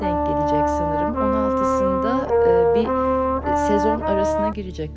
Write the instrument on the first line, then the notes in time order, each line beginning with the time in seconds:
trombone
0.00 D4
1.13 C4
2.27 A#3
2.85 C4
3.42 D4
3.99 D#4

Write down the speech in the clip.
denk gelecek sanırım. 16'sında e, bir e, sezon arasına girecek